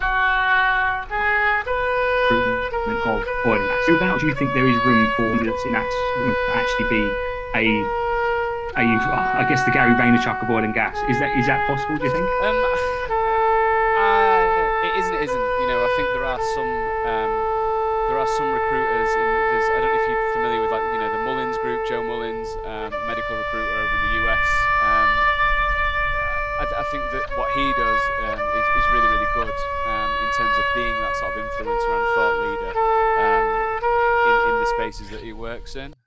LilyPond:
\new Staff \with { instrumentName = "oboe" } { \time 4/4 \tempo 4 = 55 fis'4 gis'8 b'4 ais'8 b'4 | cis''4 b'2 ais'4 | fis'2 gis'4 b'4 | a'2 b'4 a'4~ |
a'1~ | a'4 d''2.~ | d''4 cis''4 d''4 cis''4~ | cis''4 ais'4 a'4 ais'4 | }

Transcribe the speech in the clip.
recruitment of oil and gas. So without, do you think there is room for that's in that room to actually be a a, I guess the Gary Vaynerchuk of oil and gas. Is that is that possible? Do you think? Um, uh, it isn't. It isn't. You know, I think there are some um, there are some recruiters in there's I don't know if you're familiar with like you know the Mullins group, Joe Mullins, um, medical recruiter over in the US. Um, I, I, think that what he does um, is is really really good um, in terms of being that sort of influencer and thought leader um, in in the spaces that he works in.